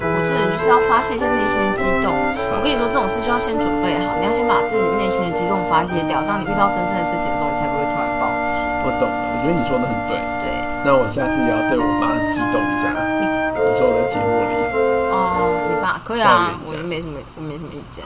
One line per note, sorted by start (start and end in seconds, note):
0.00 0.59 E3
0.00 1.16 E4
0.00 0.58 G#4
0.00 0.58 B4
0.58 1.18 A3
0.58 1.16 A4
0.58 1.17 C5
1.16 1.76 B3
1.16 1.77 D4
1.16 2.33 G4
1.16 1.77 D5
1.77 2.34 C4
1.77 2.06 C4
1.77 2.06 E5
2.06 2.35 D4
2.06 2.35 F5
2.34 3.51 C#4
2.34 3.52 E4
2.34 4.12 A4
2.34 3.53 G5
3.51 4.10 D4
3.51 4.71 D4
3.57 5.87 F5
4.13 4.69 A#3
4.13 4.73 A#4
4.69 5.28 A3
4.69 5.29 C4
4.69 5.29 C5
5.29 5.88 A#3
5.29 5.88 D4
5.29 13.53 A#4
5.87 6.48 D#3
5.87 6.45 D#4
5.87 6.45 G5
6.45 11.17 A#3
6.45 11.16 D4
6.45 11.16 F5
11.17 11.75 D#4
11.17 11.78 D#4
11.17 11.76 G5
11.75 12.93 D4
11.75 12.06 F4
11.75 12.35 A#5
12.06 12.35 D#4
12.35 12.92 F4
12.35 12.94 G#5
12.92 14.10 D#4
12.92 13.52 D#4
12.92 13.53 G5
13.54 14.14 A3
13.54 14.12 C5
13.54 15.85 F5
14.12 14.71 A#3
14.12 14.70 D4
14.12 14.70 A#4
14.70 15.30 A3
14.70 15.29 C4
14.70 15.29 C5
15.30 15.85 A#3
15.30 15.85 D4
15.30 15.59 A#4
15.60 15.85 A4